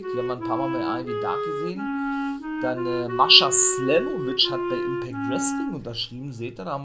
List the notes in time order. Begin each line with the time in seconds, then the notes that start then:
0.00 F#4
0.37 E4
1.04 G#4
1.74 C#4
2.39 D#4
2.73 F4
3.06 F#4
4.41 F4
5.08 C#4